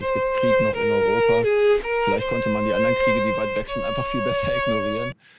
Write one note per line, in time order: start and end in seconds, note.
0.00 0.73 C5
0.73 1.43 A#4
1.43 1.80 G#4
1.83 2.18 A#4
2.18 3.64 C5
3.67 5.12 C#5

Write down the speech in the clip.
Es gibt Krieg noch in Europa. Vielleicht konnte man die anderen Kriege, die weit weg sind, einfach viel besser ignorieren.